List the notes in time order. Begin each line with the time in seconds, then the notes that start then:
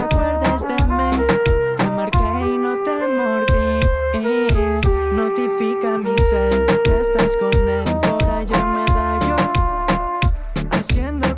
0.00 D#4
0.62 C#4
0.88 F4
1.17 A#4
1.82 D#4
2.11 F4
2.41 G4
3.00 C5
4.23 A#4
4.54 G#4
4.83 G4
6.04 A#4
7.84 D#4
8.50 F4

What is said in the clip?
acuerdes de mí. Te marqué y no te mordí. Notifica mi cel que estás con él. Por allá en medallo. Haciendo